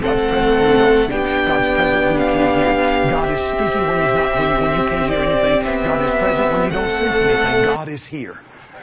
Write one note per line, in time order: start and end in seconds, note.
0.00 1.10 A3
0.00 1.07 C4
0.00 1.09 A4
0.00 1.10 F#5
1.08 3.22 B3
1.08 3.22 D4
1.08 6.74 G4
1.08 2.17 G5
2.18 3.23 F5
3.22 5.63 C4
3.22 7.76 C4
3.22 5.09 E5
5.09 5.62 D5
5.64 6.70 B3
5.64 6.70 E5
6.70 7.76 A3
6.70 7.76 A4
6.70 7.76 F#5